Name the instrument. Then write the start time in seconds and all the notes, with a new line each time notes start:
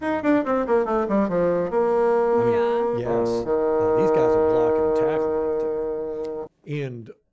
bassoon
0.01 D#4
0.23 D4
0.44 C4
0.67 A#3
0.85 A3
1.08 G3
1.28 F3
1.70 A#3
3.04 A#2
3.44 D#3